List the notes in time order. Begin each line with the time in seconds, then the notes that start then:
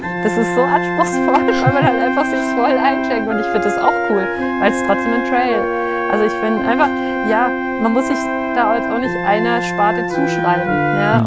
0.00 F3 F4 C5 A5
1.11 C4 G5
2.18 E4
3.27 C#4 F4 G#4 F5
3.83 A#4
4.11 G#5
4.37 C4 C5
5.46 A#3 C#5 G5
6.56 C4 C5
7.92 E4
9.02 F3 F4 A5
10.09 E3 B4 G5
10.66 D3 F5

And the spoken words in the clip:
das ist so anspruchsvoll, weil man halt einfach sich voll einschenkt. Und ich finde das auch cool, weil es trotzdem ein Trail. Also ich finde einfach, ja, man muss sich da jetzt auch nicht einer Sparte zuschreiben. Ja? Mhm.